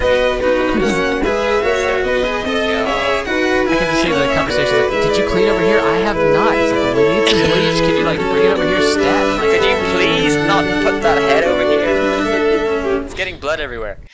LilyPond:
<<
  \new Staff \with { instrumentName = "violin" } { \time 4/4 \tempo 4 = 147 dis''4 b'4 fis''4 e''4~ | e''4 dis''2 e''4 | fis''4 gis''4 fis''8 e''8 d''4 | e''8 d''8 cis''2 b'4 |
e''8 d''8 cis''4 b'2 | a'4 d''4 e''2~ | e''4 fis''2 e''4 | d''4 e''2. | }
  \new Staff \with { instrumentName = "violin" } { \time 4/4 b'4 fis'2 b'4 | cis''4 b'4 dis''4 cis''4 | b'2 cis''4 b'4~ | b'4 a'2 b'4~ |
b'4 a'2 gis'4 | a'8 gis'8 fis'4 b'4 a'4~ | a'2.~ a'8 g'8 | fis'4 b'4 a'4. g'8 | }
  \new Staff \with { instrumentName = "cello" } { \time 4/4 fis'4 dis'4 cis'4 gis'4 | fis'4. gis'8 a'4 gis'4 | fis'4 e'4 cis'4 fis'4 | e'1~ |
e'2.~ e'8 d'8 | cis'4 d'2 cis'8 b8 | cis'4 d'2 cis'4 | d'2. cis'4 | }
  \new Staff \with { instrumentName = "tuba" } { \time 4/4 b2 ais4 gis4 | ais4 b4 c'4 cis'4 | dis'4 e'4 ais4 b8 a8 | gis4 a2 gis4~ |
gis4 a4 e2 | fis4 b8 a8 g4 a8 g8 | fis8 e8 d8 e8 fis8 g8 a4 | b8 a8 g4 a2 | }
>>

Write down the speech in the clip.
I mean, so oh I can just see the conversations like, "Did you clean over here? I have not." It's like, "Well, we need some bleach. Can you like bring it over here, stat?" And like, could you please not put that head over here? it's getting blood everywhere.